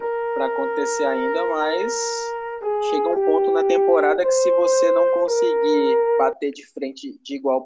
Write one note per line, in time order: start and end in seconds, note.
0.00 2.61 A#4
2.62 3.13 G#4
3.13 4.19 G4
4.22 5.27 C5
5.27 6.33 A#4